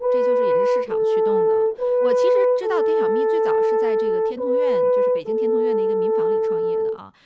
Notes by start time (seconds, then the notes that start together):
0.00 B4
0.88 A4
1.78 B4
2.62 A4
4.37 B4
5.25 A4